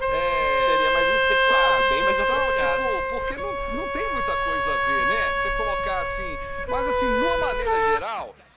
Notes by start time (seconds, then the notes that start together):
0.00 C5
3.36 C#5
6.67 B4
7.65 A4